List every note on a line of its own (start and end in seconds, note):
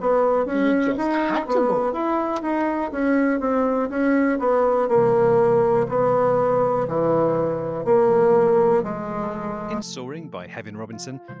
0.00 0.45 B3
0.45 0.94 C#4
0.97 1.46 D#4
1.46 1.93 B3
1.93 2.41 E4
2.41 2.91 D#4
2.92 3.39 C#4
3.39 3.89 C4
3.89 4.39 C#4
4.39 4.88 B3
4.88 5.86 A#3
5.88 6.87 B3
6.88 7.85 E3
7.85 8.83 A#3
8.83 9.81 G#3